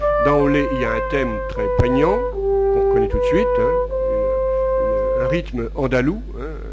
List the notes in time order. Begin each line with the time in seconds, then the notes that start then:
0.00 D5
0.39 C5
1.54 B4
2.33 G4
3.10 B4
3.89 C5